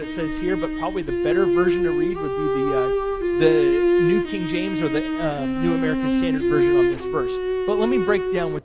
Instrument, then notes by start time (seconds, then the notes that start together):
viola
0.01 D#4
1.07 F4
2.14 G4
3.21 F4
4.25 D#4
5.37 C4
6.40 F4
6.99 F#4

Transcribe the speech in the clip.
it says here, but probably the better version to read would be the, uh, the New King James or the um, New American Standard Version on this verse. But let me break down what